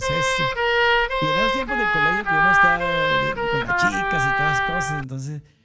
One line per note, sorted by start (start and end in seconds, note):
0.01 0.55 C5
0.55 1.09 A#4
1.09 1.65 C5
1.67 2.23 G#4
2.25 2.79 G4
2.79 3.35 C5
3.36 3.64 A#4
3.67 3.90 F4
3.90 5.03 G4